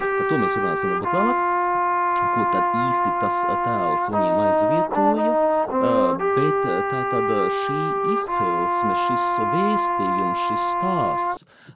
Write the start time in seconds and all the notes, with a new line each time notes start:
0.00 G4
1.03 F4
4.11 D#4
4.94 D4
5.16 D#4
5.70 C4
6.19 G4
8.27 F4